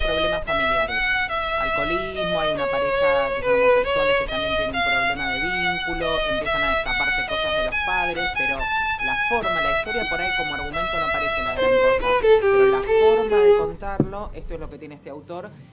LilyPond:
\new Staff \with { instrumentName = "violin" } { \time 4/4 \tempo 4 = 140 dis''4 e''4 fis''4 e''4~ | e''4 dis''4 cis''2 | b'4 cis''4 dis''4 f''4 | fis''2 dis''4 e''4 |
fis''4 dis''4 gis''4 fis''8 gis''8 | a''4 gis''4 e''4 fis''4~ | fis''4 e''2 c''4 | b'8 a'8 g'4 a'4 gis'4 | }